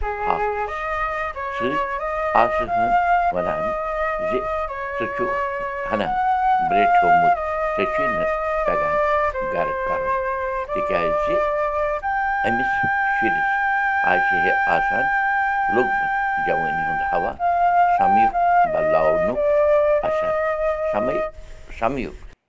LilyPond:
\new Staff \with { instrumentName = "flute" } { \time 4/4 \tempo 4 = 90 gis'4 dis''4 cis''4 dis''4 | f''4 dis''2 cis''4~ | cis''4 fis''4 f''4 dis''4~ | dis''4 d''4 c''2 |
d''2 g''2~ | g''1~ | g''2 f''4 g''8 f''8 | dis''4 d''4 dis''2 | }